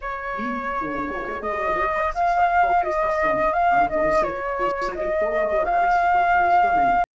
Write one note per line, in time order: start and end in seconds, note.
0.01 1.41 C#5
1.41 2.12 D#5
2.14 2.83 F5
2.83 3.53 D#5
3.53 3.88 F5
3.89 4.23 D#5
4.23 4.94 C#5
4.94 5.65 D#5
5.65 7.04 F5